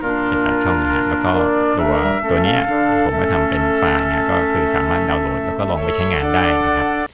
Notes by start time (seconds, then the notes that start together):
0.00 A#2 D4 F4 A#4
1.31 A#3 D5
1.77 A3 A#4 E5
2.01 G3
2.21 A3 C#4 A4
2.42 F5
2.66 D3 D4
3.10 A3 C#4 E5
5.75 A4 C#5
6.18 D4 D5 F#5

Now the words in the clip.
เจ็ดแปดช่องนะฮะ แล้วก็ตัวตัวนี้ผมก็ทำเป็นไฟล์เนี่ยก็คือสามารถดาวน์โหลด แล้วก็ลองไปใช้งานได้นะครับ